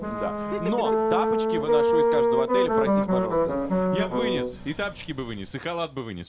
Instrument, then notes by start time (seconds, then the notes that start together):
bassoon
0.00 G#3
0.82 A3
1.66 A#3
2.46 B3
2.67 A3
2.84 G3
3.07 F#3
3.29 E3
3.47 C#3
3.69 F#3
4.09 B2